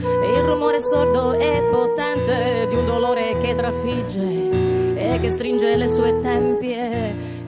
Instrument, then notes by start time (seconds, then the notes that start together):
horn
0.02 B4
0.61 A#4
0.82 B4
1.22 A#4
2.00 B4
4.18 F#4
4.99 E4
5.18 F#4
5.42 G#4
5.82 A4
6.22 G#4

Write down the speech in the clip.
il rumore sordo e potente di un dolore che trafigge e che stringe le sue tempie,